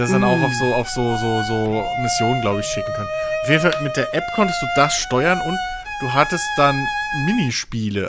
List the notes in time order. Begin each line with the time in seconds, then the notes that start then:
0.00 G#5
0.84 F#5
1.71 F5
2.50 D#5
4.16 F5
5.01 F#5
5.84 G#5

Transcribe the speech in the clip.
das dann auch auf so, auf so, so, so Missionen, glaube ich, schicken können. Auf jeden Fall mit der App konntest du das steuern und du hattest dann Minispiele.